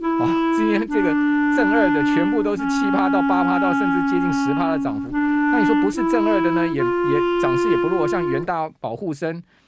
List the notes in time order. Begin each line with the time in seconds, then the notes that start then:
0.00 E4
0.87 D4
2.54 C#4
5.09 D4
5.93 E4
6.75 F4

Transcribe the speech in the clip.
哦，今天这个正二的全部都是七趴到八趴到甚至接近十趴的涨幅，那你说不是正二的呢，也也涨势也不弱，像元大保沪深